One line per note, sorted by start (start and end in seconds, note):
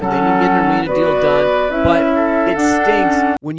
0.00 0.85 F#3
0.00 0.86 C#4
0.00 0.84 A4
0.00 0.86 F#5
0.84 1.69 B3
0.84 1.69 F#4
0.84 2.11 B4
0.84 1.70 D5
1.69 2.54 C#4
1.69 2.54 E4
1.69 2.55 E5
2.15 3.37 A4
2.55 2.97 D4
2.55 3.37 D4
2.55 3.37 F#5
2.97 3.37 C#4